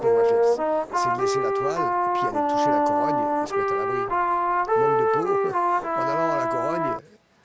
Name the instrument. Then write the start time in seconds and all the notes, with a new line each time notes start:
trombone
0.00 A#3
0.57 D#4
0.92 F4
1.18 G4
1.76 F4
2.32 D4
3.50 G4
4.09 F4
4.67 A4
5.25 G4
5.53 F4
5.83 E4